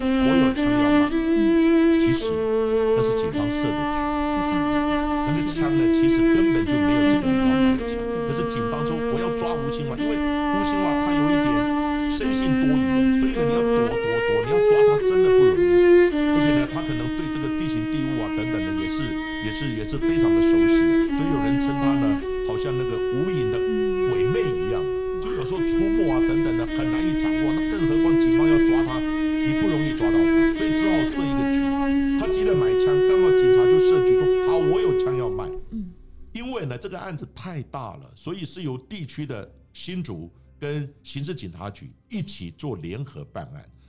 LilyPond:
\new Staff \with { instrumentName = "viola" } { \time 4/4 \tempo 4 = 54 c'8 d'8 e'4 a4 d'4~ | d'4 e'4 d'8 c'8 ais4~ | ais4 d'2 c'4 | ais8 ais'8 gis'8 fis'8 f'8 d'8 dis'4~ |
dis'2 e'4 cis'4 | fis'2. e'4 | dis'4 e'4 dis'4 e'8 dis'8 | cis'4 fis'2. | }